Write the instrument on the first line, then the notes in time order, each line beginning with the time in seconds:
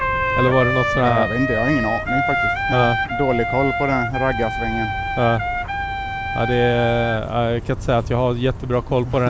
trumpet
0.00 C5
0.50 D5
1.03 D#5
2.05 F5
2.55 G5
3.08 F5
4.13 G5
5.38 F5
5.67 G5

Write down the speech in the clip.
eller var det något sånt Jag här? vet inte, jag har ingen aning faktiskt. Jag Ja, Dålig koll på den raggarsvängen. ja. Ja, det är, ja, jag kan inte säga att jag har jättebra koll på den